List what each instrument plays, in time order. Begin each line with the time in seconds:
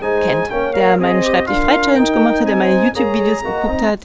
0.00 tuba G#3, trombone D#4, horn C5, trumpet G#5
0.49 tuba A#3, trombone C#4, horn C#5, trumpet G5
0.73 trombone A#4, trumpet F5
0.98 tuba C4, trombone G#4, horn C5, trumpet D#5
1.24 trombone G4
1.46 tuba D4, trombone F4, horn A#4, trumpet F5
1.95 trombone D#4, tuba D#4, trumpet G5
2.42 tuba C4, horn C5, trumpet G#5
2.93 tuba A#3, trombone G#4, horn C#5, trumpet A#5
3.18 tuba G#3
3.44 tuba A#3, trombone F#4, horn D#5
3.67 tuba C4, trombone D#4